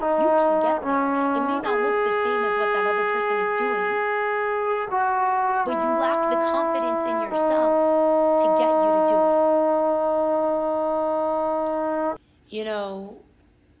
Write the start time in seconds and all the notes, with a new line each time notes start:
0.00 D#4
0.82 C#4
1.64 G#4
4.90 F#4
5.67 E4
7.29 D#4